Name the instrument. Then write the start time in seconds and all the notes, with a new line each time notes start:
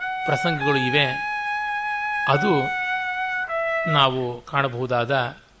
trumpet
0.00 F#5
0.59 G#5
2.32 F#5
3.48 E5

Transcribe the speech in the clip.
ಪ್ರಸಂಗಗಳು ಇವೆ. ಅದು ನಾವು ಕಾಣಬಹುದಾದ